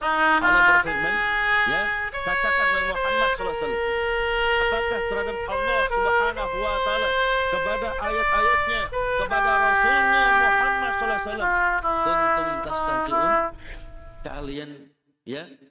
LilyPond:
\new Staff \with { instrumentName = "oboe" } { \time 4/4 \tempo 4 = 142 dis'4 f'4 gis'2~ | gis'4 cis''2 c''4 | ais'1~ | ais'4 c''4 ais'4 c''4~ |
c''2. d''4~ | d''4 b'4 g'2~ | g'2. f'4 | e'2 dis'4 e'4 | }